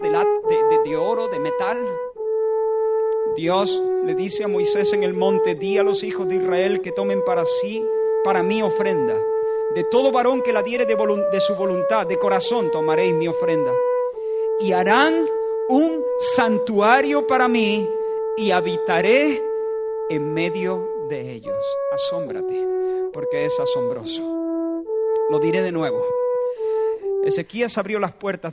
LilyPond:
\new Staff \with { instrumentName = "horn" } { \time 4/4 \tempo 4 = 70 gis'8 a'8 b'4. a'4. | fis'4 gis'4 a'8 g'8 fis'4 | b'4 a'2. | b'8 cis''8 d''8 cis''8 b'8 ais'4 b'8~ |
b'8 a'2 b'4 a'8~ | a'1~ | a'4 cis''4 fis'4 b'4 | e'4 a'4 b'4 a'8 g'8 | }